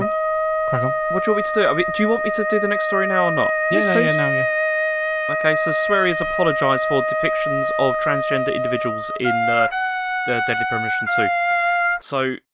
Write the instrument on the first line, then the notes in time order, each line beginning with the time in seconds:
trumpet
0.00 D#5
9.23 F5
9.70 F#5
11.06 F5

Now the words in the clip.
on. Crack on. What do you want me to do? I mean, do you want me to do the next story now or not? Yeah, Yes, no, yeah, now, yeah. Okay, so Swery has apologised for depictions of transgender individuals in uh, uh, Deadly Premonition 2. So,